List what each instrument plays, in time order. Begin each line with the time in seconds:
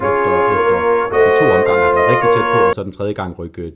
0.00 tuba C#4, trombone F4, horn G#4, trumpet C#5
0.55 tuba A#3, horn A#4
1.10 tuba A3, trombone F#4, horn C5, trumpet D#5
1.65 trombone F4, trumpet F5
1.95 trumpet D#5
2.20 tuba A#3, horn A#4, trumpet C#5